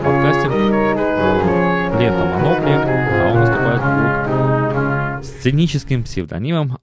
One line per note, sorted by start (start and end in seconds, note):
0.00 0.47 C#3
0.00 0.47 F4
0.00 0.48 G#4
0.00 0.49 C#5
0.49 0.95 G3
0.49 1.41 D#4
0.49 0.95 A#4
0.49 0.71 D#5
0.71 0.94 C#5
0.95 1.17 G#3
0.95 1.89 G#4
0.95 1.44 B4
1.17 1.41 F#3
1.41 1.89 F3
1.41 2.35 C#4
1.41 1.91 C#5
1.90 2.12 F#3
1.90 3.10 F#4
1.90 2.37 A#4
2.12 2.36 F3
2.37 2.61 D#3
2.37 3.08 D#4
2.37 2.61 B4
2.61 2.84 C#3
2.61 2.85 A#4
2.84 3.07 C3
2.84 3.33 G#4
3.08 3.28 G#2
3.08 3.32 C4
3.08 3.54 F4
3.28 3.52 A#2
3.28 3.56 C#4
3.28 3.80 F#4
3.54 3.78 C3
3.54 3.78 D#4
3.78 4.25 C#3
3.78 5.19 G#3
3.78 4.26 C#4
3.78 4.27 F4
4.25 4.71 C3
4.25 4.73 D#4
4.71 5.18 C#3
4.71 5.21 C#4
4.71 5.20 F4